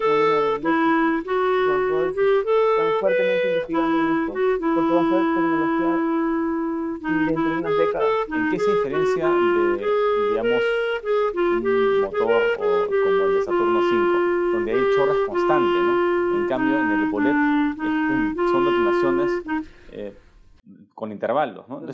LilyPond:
\new Staff \with { instrumentName = "clarinet" } { \time 4/4 \tempo 4 = 98 a'4 e'4 fis'4. g'8 | a'4 b'4 e'4 fis'8 e'8~ | e'2.~ e'8 dis'8 | e'8 gis'8 a'8 dis'8 gis'8 fis'8 f'4 |
gis'4 ais'4 gis'8 f'8 g'8. gis'16 | ais'8 gis'8 g'4 f'2 | g'4 f'2 dis'4 | d'4 dis'4 f'4.~ f'16 dis'16 | }